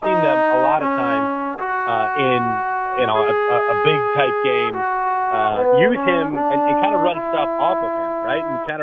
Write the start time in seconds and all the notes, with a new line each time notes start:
0.03 D#4
0.79 C#4
1.59 F#4
3.14 G#4
4.72 F#4
5.54 B3
5.93 C#4
6.34 D4
7.13 E4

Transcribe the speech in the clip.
seen them a lot of times uh, in you know a, a- a big type game uh, use him and, and kind of run stuff off of him, right? And kind